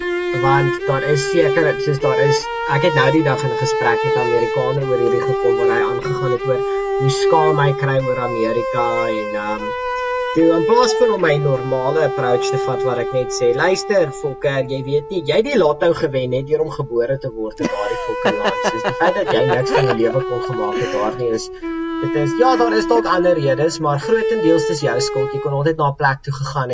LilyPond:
\new Staff \with { instrumentName = "violin" } { \time 4/4 \tempo 4 = 75 f'4 g'4. a'8 ais'4 | a'2 g'4. fis'8 | g'2 c''2 | b'4 a'4 g'2~ |
g'2 a'2~ | a'2 b'2 | a'8 g'8 fis'2 e'4~ | e'2 a'4 gis'4 | }